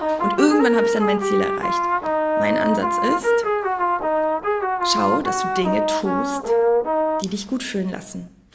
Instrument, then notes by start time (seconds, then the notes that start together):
trombone
0.00 D#4
0.19 F4
0.38 G4
0.50 G#4
0.59 A#4
0.99 G#4
1.20 G4
1.61 F4
2.02 D#4
2.81 F4
3.23 A#4
3.44 G#4
3.63 F#4
3.79 F4
4.02 D#4
4.43 G#4
4.61 F#4
4.80 F4
5.25 F#4
5.63 D#4
6.03 C#4
6.45 A#3
6.84 D#4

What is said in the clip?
und irgendwann habe ich dann mein Ziel erreicht. Mein Ansatz ist, schau, dass du Dinge tust, die dich gut fühlen lassen.